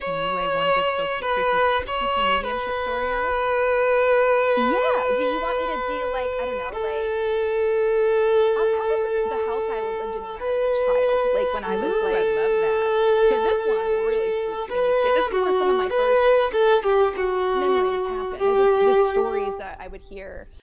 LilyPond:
\new Staff \with { instrumentName = "violin" } { \time 4/4 \tempo 4 = 98 cis''2 b'4 cis''4 | b'1~ | b'2. a'4~ | a'1~ |
a'4 b'2 a'4~ | a'1 | b'4 fis'4 b'4 a'8 g'8 | fis'2 g'2 | }